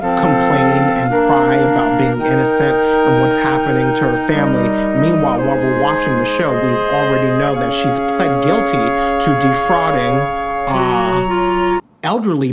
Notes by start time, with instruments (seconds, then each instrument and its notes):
0.00 bassoon F3, clarinet C4, oboe A4, flute F5
1.08 bassoon A#3, clarinet D4, oboe A#4
2.16 bassoon D#3, clarinet D#4, flute G5
4.31 bassoon G3, flute D#5
5.37 bassoon G#3, oboe G#4, flute C5
6.42 clarinet G#4, oboe C5, flute D#5
7.52 bassoon C#4, oboe C#5, flute F5
9.66 bassoon C#3
10.72 bassoon F#3, clarinet F#4, flute A#5
11.27 clarinet F4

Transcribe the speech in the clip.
complain and cry about being innocent and what's happening to her family. Meanwhile, while we're watching the show, we've already know that she's pled guilty to defrauding uh elderly